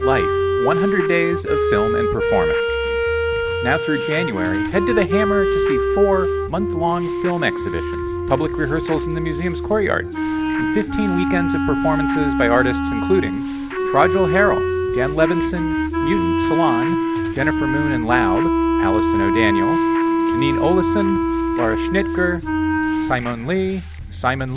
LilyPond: \new Staff \with { instrumentName = "clarinet" } { \time 4/4 \tempo 4 = 83 g'2 gis'4 ais'4~ | ais'2 dis'8 f'8 g'4~ | g'4 f'2.~ | f'2 dis'4 cis'4~ |
cis'2. fis'4~ | fis'4 e'8 dis'8 e'2 | dis'4 e'2.~ | e'2. dis'4 | }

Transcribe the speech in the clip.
Life 100 Days of Film and Performance. Now through January, head to the Hammer to see four month long film exhibitions, public rehearsals in the museum's courtyard, and 15 weekends of performances by artists including Trajal Harrell, Dan Levinson, Mutant Salon, Jennifer Moon and Laub, Alison O'Daniel, Janine Olison, Laura Schnitger, Simon Lee, Simon